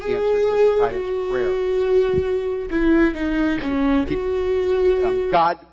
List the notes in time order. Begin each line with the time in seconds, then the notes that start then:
0.00 G#4
0.90 F#4
2.70 E4
3.14 D#4
3.61 C#4
4.06 F#4